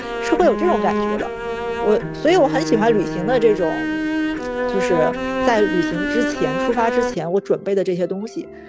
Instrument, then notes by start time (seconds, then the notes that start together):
cello
0.00 A#3
0.40 G#3
1.21 A#3
2.01 D#3
3.58 D#4
4.37 B3
5.14 C4
5.55 D#4
5.94 D4
6.34 C4
6.73 B3